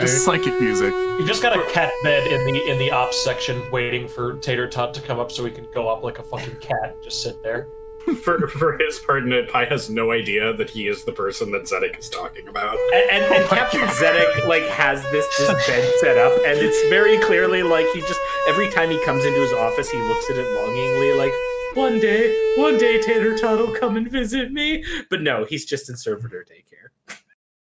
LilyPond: \new Staff \with { instrumentName = "violin" } { \time 4/4 \tempo 4 = 80 fis'2 b'2~ | b'4 a'2.~ | a'1~ | a'1~ |
a'4 b'8 cis''8 d''2 | cis''4 b'4 a'4. b'8 | cis''4 b'4. ais'8 b'4~ | b'4 a'2. | }